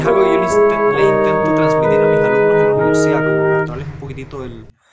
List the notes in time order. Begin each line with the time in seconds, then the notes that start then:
0.00 A#3 E4 G4 C#5
0.49 G#3 G#4
0.95 G3 D#4 A#4
1.40 D#3
1.83 G#3 B4
2.31 G#4
2.76 D#3 A#4
3.23 G4